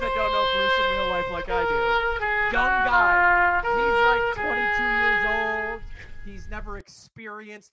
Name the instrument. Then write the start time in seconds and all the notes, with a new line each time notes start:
oboe
0.00 C5
1.49 A#4
2.20 G#4
2.54 F#4
2.90 F4
3.63 A#4
4.36 G#4